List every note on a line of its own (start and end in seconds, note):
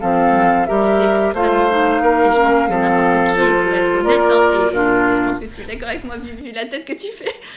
0.00 0.69 F3
0.00 0.67 C4
0.00 0.67 A4
0.00 0.66 F5
0.66 1.33 G3
0.66 1.34 G4
0.66 1.34 A#4
0.66 1.33 E5
1.33 2.00 A3
1.33 1.69 F4
1.33 2.02 C5
1.33 3.36 F5
1.69 2.35 D#4
2.02 2.68 A#3
2.02 2.69 A#4
2.35 2.69 C#4
2.68 4.03 F3
2.68 3.36 C4
2.68 4.04 A4
3.36 4.71 F4
3.36 4.03 C5
4.03 4.71 A#3
4.03 4.71 A#4
4.03 4.71 D5
4.71 5.39 A#2
4.71 5.41 D4
4.71 5.41 F4
4.71 5.38 A#4